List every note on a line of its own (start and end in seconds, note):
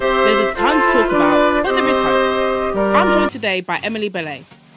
0.00 0.51 C4
0.00 0.53 G4
0.00 0.53 C5
0.00 0.54 E5
0.54 0.83 F4
0.54 1.64 F4
0.54 1.08 A4
0.54 1.10 C5
0.85 1.11 E4
1.08 1.66 D4
1.08 1.63 B4
1.08 1.65 D5
1.63 2.73 C4
1.63 3.02 G4
1.63 2.73 C5
1.63 2.75 D#5
2.73 3.28 G3
2.73 3.29 A#4
2.73 3.29 D5
3.03 3.29 F4